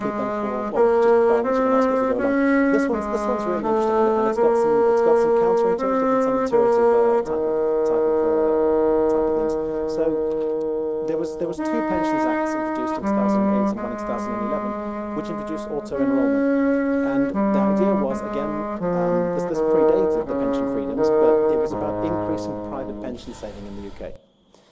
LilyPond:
\new Staff \with { instrumentName = "bassoon" } { \time 4/4 \tempo 4 = 83 gis4 ais4 c'4 cis'4 | gis4 a4 ais2 | c'4 ais4 dis2~ | dis1 |
dis'2 g4 gis4~ | gis2 cis'2 | g4 gis4 f4 dis4 | cis4 dis4 gis,2 | }